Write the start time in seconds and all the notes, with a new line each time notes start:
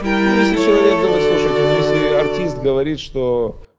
0.00 G3 E4 A#4 G5
0.53 A3 A4 C#5
1.03 D3 F#4 D5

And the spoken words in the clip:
Ну, если человек говорит, слушайте, ну, если артист говорит, что